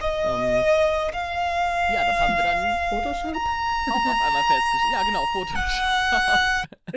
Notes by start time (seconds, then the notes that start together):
0.00 D#5
1.13 F5
3.33 A#5
5.55 F#5